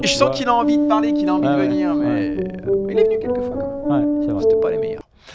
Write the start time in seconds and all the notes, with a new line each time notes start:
0.00 C#4
0.59 D4
2.35 F#3
2.65 G3
2.93 A3
3.24 B3
3.54 C#4
3.83 D4
4.40 A3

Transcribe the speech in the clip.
Et je sens qu'il a envie de parler, qu'il a envie Ouais, de venir, mais ouais. euh, il est venu quelques fois quand même. Ouais, c'est vrai. C'était pas les meilleurs.